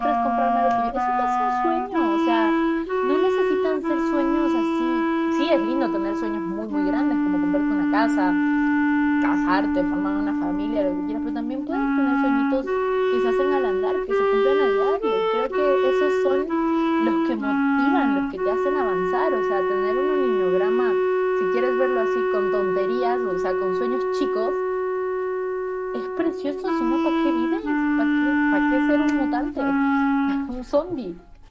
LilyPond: \new Staff \with { instrumentName = "clarinet" } { \time 4/4 \tempo 4 = 63 ais4 b4 e'4 fis'4 | e'2. d'4~ | d'1~ | d'16 cis'4 fis'4. g'4 a'16~ |
a'16 fis'4 e'4 cis'4 fis'8.~ | fis'1~ | fis'1 | e'4 d'2 cis'4 | }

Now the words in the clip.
tres comprarme algo que yo... Eso ya es un sueño, o sea, no necesitan ser sueños así. Sí, es lindo tener sueños muy, muy grandes, como comprarte una casa, casarte, formar una familia, lo que quieras, pero también puedes tener sueñitos que se hacen al andar, que se cumplen a diario, y creo que esos son los que motivan, los que te hacen avanzar, o sea, tener un oninograma, si quieres verlo así, con tonterías, o sea, con sueños chicos, es precioso, si no, ¿para qué vives? ¿Para qué, ¿Para qué ser un mutante? un zombie.